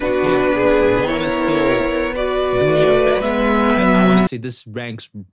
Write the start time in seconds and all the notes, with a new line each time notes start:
0.00 B3 D4 F#4 B4
0.54 G#4
1.06 E4 A#4 C#5
2.13 F#4 B4 D5
2.67 A3
3.21 G#3 B3 E5
3.76 F#3